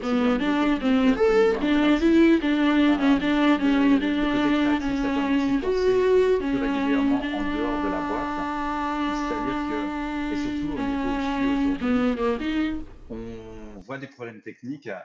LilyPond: \new Staff \with { instrumentName = "viola" } { \time 4/4 \tempo 4 = 150 b4 d'4 c'4 a'4 | d'4 e'4 d'4. cis'8 | d'4 cis'4 d'2 | cis'2 fis'2 |
cis'2 d'2~ | d'1~ | d'2. cis'4~ | cis'4. b4 ais8 dis'4 | }